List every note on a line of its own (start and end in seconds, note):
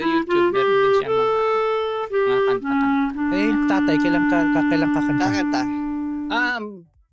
0.00 0.24 E4
0.27 0.52 F4
0.52 1.04 G4
1.04 2.09 A4
2.10 2.59 G4
2.59 3.12 C#4
3.14 6.51 D4